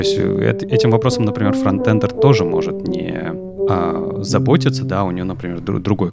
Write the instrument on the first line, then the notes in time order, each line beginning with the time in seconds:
tuba
0.00 G3
0.69 A3
1.09 B3
1.41 C4
1.78 B3
2.16 A3
2.49 G3
2.85 F#3
3.56 G3
4.28 C3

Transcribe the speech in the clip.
есть э, этим вопросом, например, фронтендер тоже может не а, заботиться, да, у него, например, другой